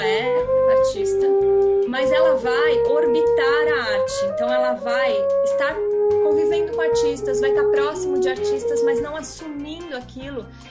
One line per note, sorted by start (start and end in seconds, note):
0.00 0.22 A4
0.22 0.45 B4
0.45 0.93 C5
0.94 1.90 G4
1.94 2.40 C5
2.40 3.84 A#4
3.85 4.08 C5
4.08 4.30 C#5
4.30 4.78 D#5
4.78 5.73 C#5
5.73 6.68 G#4
6.68 7.16 A#4
7.18 7.90 G#4
7.93 8.35 F#4
8.35 8.59 G#4
8.61 9.09 A#4